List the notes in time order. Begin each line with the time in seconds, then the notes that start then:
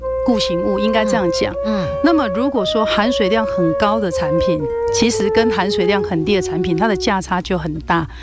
0.00 C5
1.52 C#5
2.54 D#5
3.03 C#5
4.09 C5
4.59 A#4
5.10 A4
5.60 G#4
6.12 F#4